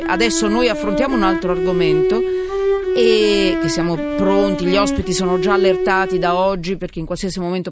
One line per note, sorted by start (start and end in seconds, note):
0.00 0.71 E4
0.72 1.07 D4
1.10 1.42 E4
1.42 2.48 F#4
2.48 2.83 G4
2.83 3.19 F#4
3.19 3.90 E4
3.95 4.63 D4
4.63 4.99 C#4
5.02 6.45 F#4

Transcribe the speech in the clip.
Adesso noi affrontiamo un altro argomento e che siamo pronti, gli ospiti sono già allertati da oggi perché in qualsiasi momento